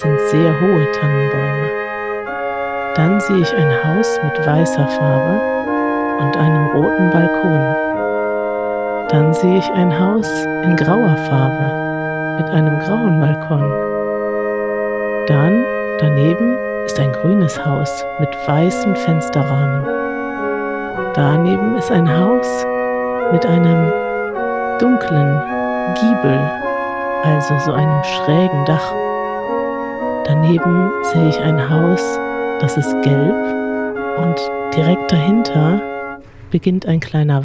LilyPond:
<<
  \new Staff \with { instrumentName = "trumpet" } { \time 4/4 \tempo 4 = 53 dis''2 f''4 g''4 | gis''2 g''4 f''4~ | f''4 g''2. | dis''2.~ dis''8 f''8~ |
f''4. fis''2 dis''8~ | dis''8 f''4 fis''4 gis''4.~ | gis''8 ais''2~ ais''8 f''4 | fis''2 f''2 | }
  \new Staff \with { instrumentName = "horn" } { \time 4/4 c''2 cis''2 | c''4 ais'2 c''4 | ais'1 | c''2.~ c''8 cis''8~ |
cis''2~ cis''8 b'8 ais'8 b'8~ | b'4. cis''4 dis''4 cis''8~ | cis''2. gis'4 | ais'4 gis'2. | }
  \new Staff \with { instrumentName = "trombone" } { \time 4/4 gis'2. ais'4 | dis'4 f'4 dis'2 | d'4 dis'2.~ | dis'4. gis'2~ gis'8~ |
gis'4. cis'4 fis'4.~ | fis'8 gis'4 fis'2 f'8~ | f'8 fis'4. cis'8 dis'8 f'8 dis'8 | cis'4 dis'4 cis'2 | }
  \new Staff \with { instrumentName = "tuba" } { \time 4/4 gis2 cis'4 ais4 | c'4 d'4 dis'4 gis4 | ais4 dis2. | gis2.~ gis8 cis'8~ |
cis'8 b4 ais8 gis8 fis4 b8~ | b8 ais8 gis8 ais4 b4 cis'8~ | cis'8 fis4 gis8 ais8 b8 cis'8 b8 | ais4 c'4 cis'2 | }
>>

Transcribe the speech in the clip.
sind sehr hohe Tannenbäume. Dann sehe ich ein Haus mit weißer Farbe und einem roten Balkon. Dann sehe ich ein Haus in grauer Farbe mit einem grauen Balkon. Dann daneben ist ein grünes Haus mit weißen Fensterrahmen. Daneben ist ein Haus mit einem dunklen Giebel, also so einem schrägen Dach. Daneben sehe ich ein Haus, das ist gelb und direkt dahinter beginnt ein kleiner